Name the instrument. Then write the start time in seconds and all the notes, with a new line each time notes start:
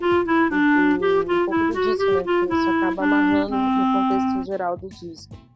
clarinet
0.00 F4
0.25 E4
0.50 D4
0.99 G4
1.26 F4
1.49 E4
1.72 F#4
1.97 G4
2.24 F4
2.47 E4
2.97 D4
3.47 C4